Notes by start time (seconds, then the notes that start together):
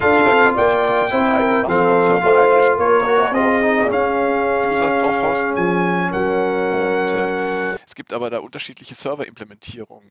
0.00 D4 F4 A4 F5
0.29 C4
0.54 A#3 D5 G5
1.10 C4 E4 C5
1.39 A#4
1.66 F3 C4 A4 F5
2.20 A3 F4 C5
2.76 A#3 A#4 C#5
3.06 F#4
3.30 C4 F4 G#4 D#5
3.62 D#4
3.87 C#4 F5
5.55 F3 G#5
6.10 F#3 A#4 F#5